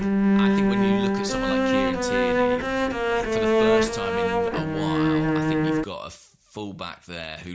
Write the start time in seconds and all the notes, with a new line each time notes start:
0.00 G3
1.29 C4
1.94 B3
2.61 C4
2.91 A#3
3.24 A3
3.87 A#3
4.57 D#3